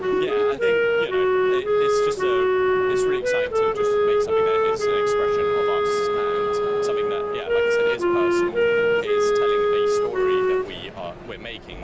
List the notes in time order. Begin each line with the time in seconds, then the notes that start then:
0.00 F#4
0.27 G#4
0.58 A#4
1.08 F#4
1.62 G#4
2.17 F#4
3.21 B4
3.51 A4
3.74 G#4
4.26 A4
4.78 G#4
7.45 A#4
7.98 F4
8.52 A#4
9.04 G#4
10.11 F#4